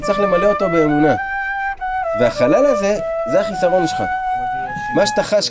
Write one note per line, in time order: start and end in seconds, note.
0.01 0.59 D5
0.59 0.88 E5
0.88 1.17 F#5
1.17 1.75 G5
1.79 2.03 F#5
2.03 2.32 E5
2.34 2.92 D5
2.94 3.50 E5
3.50 4.66 F#5
4.66 5.24 G#5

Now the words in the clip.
צריך למלא אותו באמונה. והחלל הזה, זה החיסרון שלך. מה שאתה חש